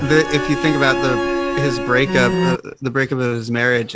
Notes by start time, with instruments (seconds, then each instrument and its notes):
0.00 cello C#4, viola F4, violin C#5 G#5
0.24 cello D4, viola F#4
0.50 cello C#4, viola F4
2.04 cello F#3, viola F#4, violin A#5
2.31 cello F3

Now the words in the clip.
the if you think about the his breakup, uh, the breakup of his marriage.